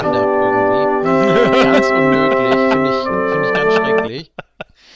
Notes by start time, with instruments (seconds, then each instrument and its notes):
0.00 tuba B3, trombone D4, horn G4, trumpet D5
1.03 trombone C4, tuba C4, trumpet E5
3.05 tuba F#3, horn A4, trumpet D5
3.58 trombone A3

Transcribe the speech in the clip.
Fan-Dub irgendwie. ganz unmöglich, finde ich, finde ich ganz schrecklich.